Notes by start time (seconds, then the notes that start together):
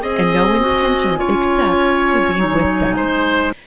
0.00 C4 G#4 D#5 G#5
0.60 F#4
1.16 C#4 F4 C#5
2.37 F#3 D#4
2.96 G#3 C5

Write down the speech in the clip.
and no intention except to be with them.